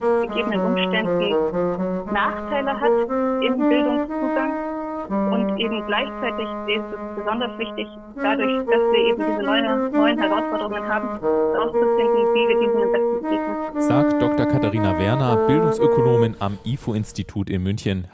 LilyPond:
\new Staff \with { instrumentName = "bassoon" } { \time 4/4 \tempo 4 = 118 ais8 gis8 fis4 f8 dis8 f8 fis8 | gis4. ais8 c'4 d'4 | dis'2 g4 gis4~ | gis1 |
cis'8 c'8 ais4 dis'8 cis'8 c'8 d'8 | dis'4 gis4 dis4 ais4~ | ais2 dis'4 d'4~ | d'4 dis'4 a4 ais4 | }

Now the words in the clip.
gegebenen Umständen Nachteile hat im Bildungszugang. Und eben gleichzeitig ist es besonders wichtig, dadurch, dass wir eben diese neue, neuen Herausforderungen haben, herauszufinden, wie wir diesen am besten begegnen. Sagt Dr. Katharina Werner, Bildungsökonomin am IFO-Institut in München.